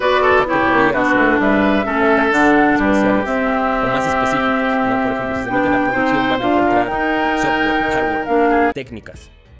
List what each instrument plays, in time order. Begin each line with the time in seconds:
0.00 bassoon B3, clarinet F#4, oboe B4, flute D5
0.21 oboe A4
0.45 clarinet E4, oboe G4, flute C#5
0.72 bassoon A#3
0.92 bassoon B3, clarinet D4, oboe F#4, flute B4
1.15 bassoon A3
1.39 bassoon G3, oboe B4, flute E5
1.84 bassoon A3, clarinet C#4, oboe A4
2.30 bassoon D3, clarinet D4, flute F#5
2.78 bassoon G3, oboe G4, flute B4
3.25 clarinet C4, bassoon C4, flute E5
5.44 bassoon B3, clarinet D4, flute G5
5.91 bassoon C4, clarinet D#4, oboe C5
6.38 bassoon D4, clarinet F4, flute F5
6.65 oboe A#4
6.86 bassoon D#4, clarinet D#4, flute G5
7.80 bassoon D#3
8.25 bassoon A#3, clarinet D4, flute F5
8.49 oboe G#4